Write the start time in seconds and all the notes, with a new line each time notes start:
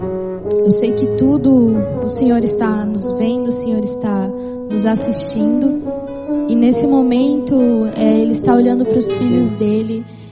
0.00 F#3
0.44 G#3
1.29 C#3
1.73 C#4
1.93 B3
2.15 A#3
2.38 G#3
2.60 F#3
3.01 B3
4.96 C#4
5.37 D4
5.84 C#4
6.26 D4
6.71 A#3
7.14 B3
7.54 C#4
7.96 D4
8.42 G3
8.84 A3
9.03 G3
9.29 F3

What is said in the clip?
eu sei que tudo o Senhor está nos vendo, o Senhor está nos assistindo e nesse momento é, Ele está olhando para os filhos dele